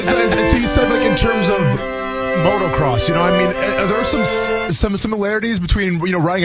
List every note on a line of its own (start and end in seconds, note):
0.00 0.59 A3
0.00 0.31 F4
0.00 0.59 C5
0.00 0.31 F5
0.31 0.61 E4
0.31 0.59 A5
0.59 1.20 B3
0.59 1.19 D4
0.59 0.89 D5
0.59 1.76 G5
0.89 1.17 C5
1.17 1.48 A3
1.17 4.11 G4
1.17 1.76 B4
1.48 1.77 G3
1.76 2.96 C4
1.76 2.94 C5
1.76 2.92 E5
2.92 3.51 D5
2.92 3.52 D5
2.99 3.53 B3
3.52 3.83 C4
3.52 4.70 C5
3.52 4.13 E5
3.83 4.10 B3
4.10 4.69 A3
4.10 4.69 A4
4.10 4.70 F5